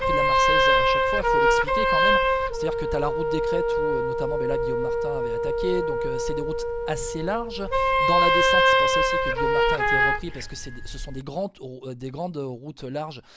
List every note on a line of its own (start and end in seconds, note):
0.00 1.22 C5
1.22 1.64 A#4
1.66 2.50 C5
2.50 7.70 A#4
7.70 9.36 C5
9.36 9.77 A#4
9.78 10.19 G#4